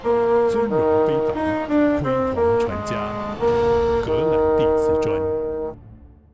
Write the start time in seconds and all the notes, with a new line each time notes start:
0.03 A#3
0.68 D#3
1.34 D#4
1.68 D4
2.03 C4
2.35 A#3
2.68 G#3
3.39 A#3
4.04 D#3